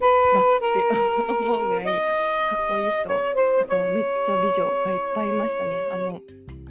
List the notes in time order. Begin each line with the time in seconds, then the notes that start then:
0.01 B4
0.60 A#4
1.84 D#5
3.06 C#5
3.34 C5
3.67 C#5